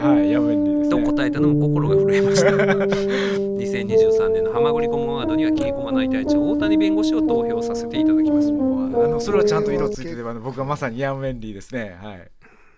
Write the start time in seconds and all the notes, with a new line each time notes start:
0.00 D4
1.35 D3
1.86 G3
3.89 A3
4.53 A#3
5.22 D#4
5.56 C#4
5.89 C4
6.26 D4
6.59 D#4
7.27 A#3
7.94 D#4
8.25 D4
8.58 C4
8.93 A#3
9.29 G#3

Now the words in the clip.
はいヤンウェンリーですとね答えたのも心が震えました。2023年のハマグリコモンワードには切り込まない隊長大谷弁護士を投票させていただきます。あのそれはちゃんと色ついててあの僕はまさにヤンウェンリーですねはい